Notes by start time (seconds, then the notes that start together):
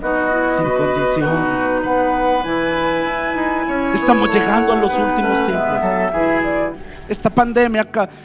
0.00 B3 D#4 F#4 D#5
0.30 E4
0.60 F#4 B4
1.19 B2 D#4 F#4 B4
1.82 B3 B4 F#5
2.43 E3 E4 G#5
3.04 E4
3.34 D#4
3.67 C#4 C#5
3.99 B3
4.26 A3 F#5
4.87 B3 D#4 B4
5.19 A3 C#4
5.49 G#3 B3 E5
5.81 F#3 A4
6.11 E3 E4 G#4
6.43 D5